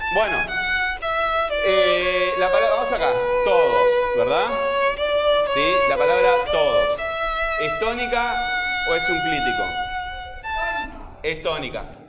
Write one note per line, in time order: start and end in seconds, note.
0.00 0.25 A5
0.26 0.48 G#5
0.48 0.97 F#5
1.01 1.49 E5
1.49 1.99 D5
2.00 2.98 C#5
2.98 4.47 B4
4.47 4.96 C#5
4.97 5.46 D5
5.46 5.95 C#5
5.95 6.45 B4
6.46 6.96 D5
6.98 7.95 E5
7.95 10.42 F#5
10.42 10.92 A5